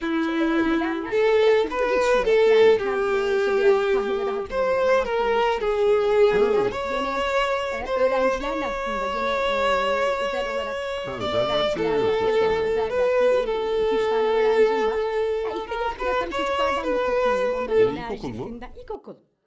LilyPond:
\new Staff \with { instrumentName = "violin" } { \time 4/4 \tempo 4 = 107 e'2 a'4 b'4 | a'4 g'2. | c''4 ais'4 gis'2 | cis''2 c''4 cis''4~ |
cis''1 | d''4 a'2 b'4 | a'1 | ais'8 b'8 cis''4 b'4. a'8 | }